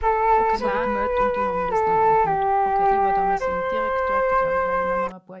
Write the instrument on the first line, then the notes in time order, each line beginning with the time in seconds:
flute
0.02 A4
0.60 B4
1.71 A4
2.26 G4
3.40 C5